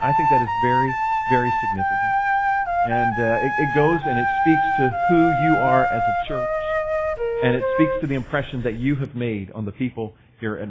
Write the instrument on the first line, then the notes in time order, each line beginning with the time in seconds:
flute
0.00 A5
0.46 A#5
0.86 A5
1.77 G5
2.65 F5
2.89 G5
3.11 G#5
4.01 G5
4.91 F5
6.26 D#5
7.17 A#4
7.59 C5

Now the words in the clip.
I think that is very, very significant. And uh, it, it goes and it speaks to who you are as a church and it speaks to the impression that you have made on the people here at